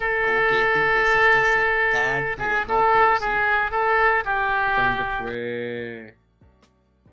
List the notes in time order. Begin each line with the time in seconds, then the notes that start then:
0.00 A4
2.38 G#4
2.68 A4
3.20 G#4
3.71 A4
4.24 G4